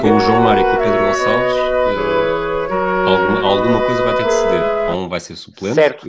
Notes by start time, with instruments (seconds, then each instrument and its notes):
0.00 bassoon A#3, clarinet F#4, oboe C#5, flute F#5
0.41 oboe B4
0.78 oboe C#5, flute E5
1.16 bassoon B3, flute D#5
1.55 oboe B4
1.93 bassoon E3, clarinet G#4, flute C#5
2.68 bassoon F#3, clarinet F#4, oboe A#4
3.43 bassoon B3, oboe B4, flute D#5
4.19 bassoon A#3, clarinet G#4, flute E5
4.59 bassoon G#3